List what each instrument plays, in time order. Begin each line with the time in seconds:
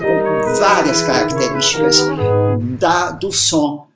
0.00 tuba G3, trombone D#4, horn A#4, trumpet D#5
0.24 trumpet C#5
0.45 tuba G#3, trumpet B4
0.66 tuba F#3, horn G4
0.85 tuba E3, trombone E4, horn G#4
1.11 tuba D#3
1.29 tuba C#3, horn A#4, trumpet C#5
1.51 horn G#4, trumpet B4
1.72 tuba D#3, trombone A#3, horn G4, trumpet A#4
1.95 trombone B3
2.06 trombone C#4
2.16 tuba G#2, trombone B3, horn D#4, trumpet G#4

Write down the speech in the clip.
com várias características da, do som